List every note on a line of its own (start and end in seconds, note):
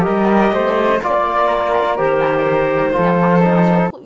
0.00 0.97 G4
0.00 0.52 A#4
0.00 0.99 D#5
0.06 0.51 G3
0.51 1.00 A3
0.51 1.02 C5
1.02 1.99 A#3
1.02 1.97 F4
1.02 1.98 D5
1.02 1.47 D5
1.47 2.92 A#4
1.97 2.96 D#3
1.97 2.92 G4
1.97 3.91 C5
2.92 3.40 F4
2.92 3.91 A4
2.98 3.91 F3
3.41 3.90 D#4